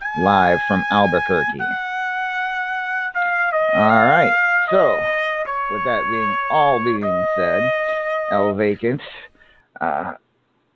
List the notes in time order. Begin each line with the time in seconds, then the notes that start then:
0.00 G#5
1.58 F#5
3.14 F5
3.52 D#5
3.90 F5
4.67 D#5
5.45 C#5
7.02 D#5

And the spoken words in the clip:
live from Albuquerque. All right. So, with that being all being said, El Vacant, uh,